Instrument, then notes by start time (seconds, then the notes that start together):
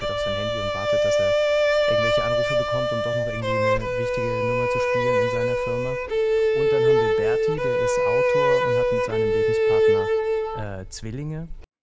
violin
0.00 D5
3.41 C5
3.79 B4
6.09 A4
7.57 B4
9.10 A4